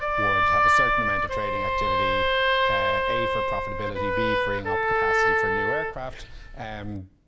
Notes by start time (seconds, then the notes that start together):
0.00 D5
1.29 C5
3.94 B4
4.64 A4